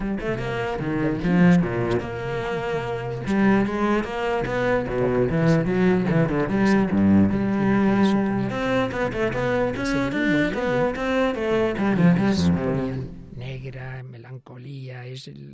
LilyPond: \new Staff \with { instrumentName = "cello" } { \time 4/4 \tempo 4 = 148 g8 a8 ais4 dis4 f4 | ais,4 ais2. | g4 gis4 ais4 b4 | b,4 e4 fis4 e8 d8 |
g4 g,4 g2~ | g4 c'4 b8 a8 b4 | cis'4 d'4 b4 c'4 | a4 g8 f8 g8 f,8 c4 | }